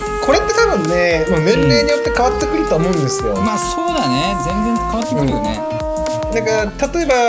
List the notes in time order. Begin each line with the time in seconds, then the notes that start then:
0.00 G#4
1.12 A#4
2.23 G#4
2.77 G4
3.34 F4
4.97 D#4
5.29 D4
5.54 D#4